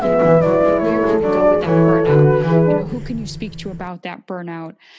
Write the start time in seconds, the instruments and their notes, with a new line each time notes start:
0.00 double bass G#3, horn B3 B4, flute E5
0.23 double bass E3
0.40 double bass F#3, horn E4, flute D5
0.63 double bass G#3
0.78 double bass A3, horn A4, flute C#5
1.05 double bass G#3
1.22 double bass F#3, horn D4, flute D5
1.44 horn G#4
1.64 double bass E3, horn E4 A4, flute C#5
2.06 double bass D3, horn F#4, flute B4
2.42 double bass E3, horn G#4
2.51 horn E4
2.65 horn D4